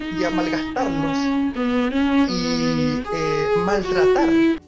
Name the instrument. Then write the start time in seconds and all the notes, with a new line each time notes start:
viola
0.00 D#4
0.76 C#4
1.55 B3
1.91 C#4
2.27 B3
3.04 G#4
3.84 F#4
4.18 E4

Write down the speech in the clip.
a, malgastarlos y eh, maltratar